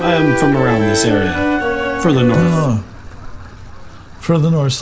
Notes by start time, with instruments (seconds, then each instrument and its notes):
0.00 tuba E4, cello G4, violin B4, clarinet G5
0.52 tuba C#4, cello E4, violin A4, clarinet A5
0.80 clarinet G5
1.05 tuba D4, cello D4, clarinet F#5
1.33 violin B4
1.59 tuba A#3, cello C#4, violin C#5
2.14 tuba B3, cello D4, violin F#4, clarinet B4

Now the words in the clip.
I am from around this area, further north. Oh, further north.